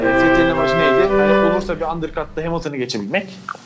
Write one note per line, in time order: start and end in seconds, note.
0.00 1.06 C3
0.00 0.54 E4
0.00 0.52 G4
0.00 0.54 C5
0.52 1.63 G4
0.52 1.06 C5
0.52 1.08 E5
1.06 1.60 G3
1.06 1.62 B4
1.06 1.62 D5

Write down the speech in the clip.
Vettel'in amacı neydi? Hani olursa bir undercut'ta Hamilton'ı geçebilmek.